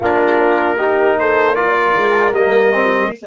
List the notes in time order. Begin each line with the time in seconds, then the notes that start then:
0.00 A#3 D4 F4 A#4
0.76 D#4 G4
1.19 A4 C5
1.55 F4 A#4 D5
1.95 G#3
2.31 G3 A#3 D#5
2.72 C4